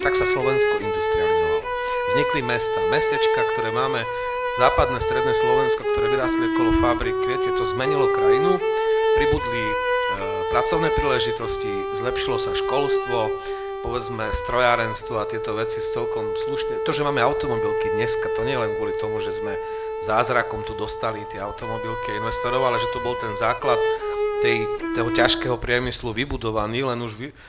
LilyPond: \new Staff \with { instrumentName = "violin" } { \time 4/4 \tempo 4 = 75 fis'8 gis'8 a'4 b'4 a'4~ | a'4 b'4~ b'16 a'4 gis'8 e'16~ | e'8. fis'4 g'4 a'4 b'16~ | b'8. a'4. g'4.~ g'16~ |
g'4.~ g'16 b'4 a'4~ a'16~ | a'1~ | a'2. b'4~ | b'4. a'8 gis'4 e'4 | }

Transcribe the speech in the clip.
Tak sa Slovensko industrializovalo. Vznikli mesta, mestečka, ktoré máme, západné, stredné Slovensko, ktoré vyrástli okolo fabrik, viete, to zmenilo krajinu, pribudli e, pracovné príležitosti, zlepšilo sa školstvo, povedzme strojárenstvo a tieto veci celkom slušne. To, že máme automobilky dneska, to nie len kvôli tomu, že sme zázrakom tu dostali tie automobilky a investorov, ale že to bol ten základ tej, toho ťažkého priemyslu vybudovaný, len už vy,